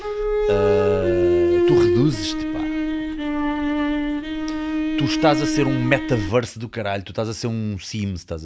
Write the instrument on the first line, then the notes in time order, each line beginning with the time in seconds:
viola
0.00 G#4
1.02 F4
2.12 D#4
3.17 D4
4.22 D#4